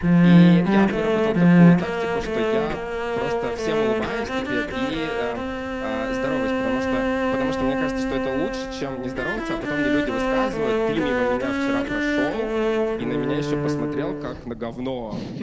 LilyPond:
\new Staff \with { instrumentName = "cello" } { \time 4/4 \tempo 4 = 134 f4. g8 a4 f4 | ais4 a4 ais2 | a4 ais8 c'8 d'8 c'8 ais4 | c'1~ |
c'1~ | c'8 f'8 e'8 d'4 c'4 a8~ | a8 b4 cis'4 d'4 a8~ | a4 d2. | }